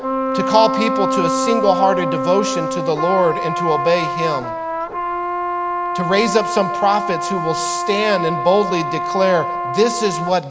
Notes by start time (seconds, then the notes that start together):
0.00 C4
2.96 F4
4.41 E4
4.91 F4